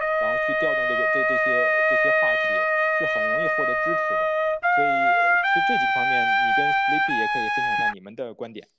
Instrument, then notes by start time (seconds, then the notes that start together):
trumpet
0.00 D#5
4.62 F5
5.43 G5
7.08 G#5